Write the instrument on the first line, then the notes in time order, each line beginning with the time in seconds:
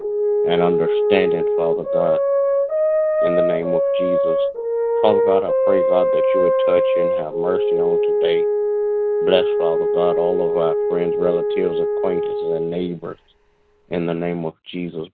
horn
0.00 G#4
1.83 C#5
2.69 D#5
3.62 C#5
4.55 A#4
5.45 C5
7.31 G#4